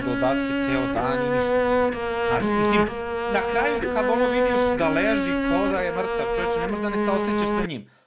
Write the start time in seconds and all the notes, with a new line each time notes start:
0.00 C#4
0.99 B3
1.93 A#3
2.40 G#3
2.87 A#3
3.84 B3
4.80 C#4
5.74 A#3
6.69 G#3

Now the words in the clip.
do daske ceo dan i ništa. Znaš, mislim, na kraju kad ono vidiš da leži ko da je mrtav, čoveče, ne možeš da ne saosećaš sa njim.